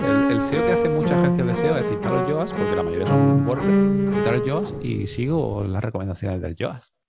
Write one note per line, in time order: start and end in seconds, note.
0.00 0.51 C#4
0.53 1.03 A#3
1.03 1.54 F3
1.54 1.79 A#3
1.79 2.03 G#3
2.03 2.55 F#3
2.56 3.07 G#3
3.07 3.58 C#3
3.60 4.12 G3
4.13 4.64 G#3